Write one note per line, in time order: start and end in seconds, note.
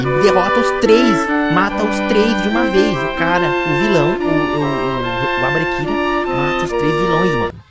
0.00 0.85 B3
0.00 0.42 F#4
0.00 0.84 B4
0.00 0.85 D5
0.44 0.84 G4
0.84 1.26 C#4
0.84 1.25 E4
0.84 1.67 A4
0.84 1.27 E5
1.26 1.67 D4
1.26 2.50 D4
1.26 1.69 F#5
1.69 2.53 G3
1.69 2.53 B4
1.69 3.35 G5
2.50 2.73 C4
2.50 2.71 E4
2.50 4.19 C5
2.73 2.94 D4
2.73 2.91 F4
2.91 3.15 E4
2.91 3.12 G4
3.15 3.36 C4
3.15 3.35 E4
3.35 4.59 F4
3.35 3.77 F4
3.35 4.19 A5
3.78 4.18 E4
4.18 4.59 D4
4.18 4.59 D5
4.18 5.03 A#5
4.59 5.01 E4
4.59 5.01 G4
4.59 5.84 C5
5.01 5.83 F4
5.01 7.50 F4
5.01 5.86 A5
5.83 6.24 D4
5.83 6.26 D5
5.83 6.25 A#5
6.25 6.67 C4
6.25 6.68 D#5
6.25 6.66 A5
6.68 7.50 A#3
6.68 7.50 D5
6.68 7.50 A#5